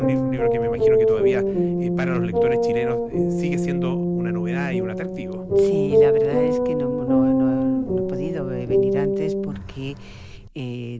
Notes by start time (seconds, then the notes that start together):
0.00 C4
0.38 A#3
0.78 A3
1.18 G3
1.53 F3
2.33 A#3
3.13 F3
4.70 F#3
5.50 G3
5.90 A3
6.31 B3
7.07 C4
7.87 F#3
8.68 G3